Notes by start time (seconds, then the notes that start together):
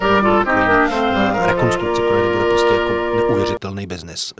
0.00 G3 G4 A#4 D5
0.22 F4 A4
0.44 C4 D#4 G4 D#5
0.65 A#3 D4
0.86 A3 C5 F5
0.92 C4
1.14 G3
1.33 F3 F4 A#4
1.56 A4 D#5
1.78 A#3 A#4 D5